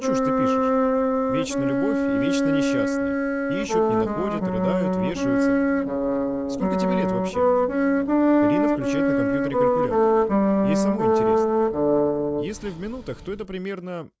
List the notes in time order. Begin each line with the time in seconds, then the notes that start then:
0.00 C4
1.48 C#4
3.68 A3
4.04 G#3
4.40 F#3
5.13 C#4
5.85 C#3
6.59 F#3
7.32 B3
7.67 C#4
8.07 D4
8.78 C#4
9.51 B3
9.89 A3
10.28 G3
10.97 A3
11.71 D3